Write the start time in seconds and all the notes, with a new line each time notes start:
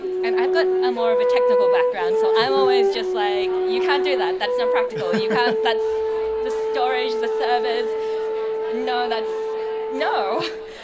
0.00 F#4
0.95 B4
1.97 A4
2.45 G4
2.93 F#4
4.42 B4
4.90 A4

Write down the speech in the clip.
And I've got a more of a technical background, so I'm always just like, you can't do that. That's not practical. You can't. That's the storage, the servers. No, that's no.